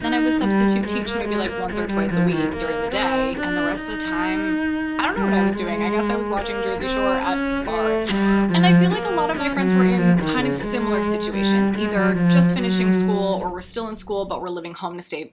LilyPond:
\new Staff \with { instrumentName = "cello" } { \time 4/4 \tempo 4 = 143 dis'4 g4 gis8 ais8 gis8 ais8 | gis8 g8 f8 dis8 ais4 c'4 | d'4 dis'2.~ | dis'16 g4 gis2 ais8.~ |
ais16 c'4 cis'4 a4 g8.~ | g16 f4 ais4 cis'8 fis4 f16~ | f16 dis8 cis8 gis4.~ gis16 g4 | gis8 fis8 f4 fis2 | }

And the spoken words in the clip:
Then I would substitute teach maybe like once or twice a week during the day. And the rest of the time, I don't know what I was doing. I guess I was watching Jersey Shore at bars. and I feel like a lot of my friends were in kind of similar situations, either just finishing school or we're still in school but we're living home to save